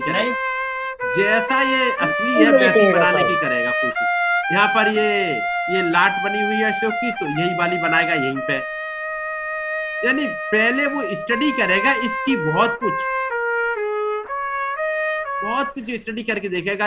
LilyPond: \new Staff \with { instrumentName = "trumpet" } { \time 4/4 \tempo 4 = 122 c''2 b'4 c''4 | d''4 dis''4 d''4 dis''4 | f''4 g''4 f''2 | g''2 f''8 g''16 gis''16 f''4~ |
f''4 dis''2.~ | dis''2. c''4~ | c''4 ais'4 c''4 ais'4 | gis'4 cis''4 dis''4 cis''4 | }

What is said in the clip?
करेगा। नहीं। जैसा ये असली है वैसी बनाने की करेगा कोशिश। यहाँ पर ये ये लाट बनी हुई है अशोक की तो यही वाली बनाएगा यहीं पे। यानी पहले वो स्टडी करेगा इसकी बहुत कुछ। बहुत कुछ स्टडी करके देखेगा